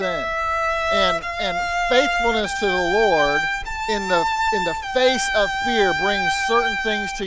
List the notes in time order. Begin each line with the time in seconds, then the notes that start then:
0.00 E5
1.22 F5
2.43 G5
3.65 A5
4.82 G5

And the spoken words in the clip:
in. And, and faithfulness to the Lord in the, in the face of fear brings certain things to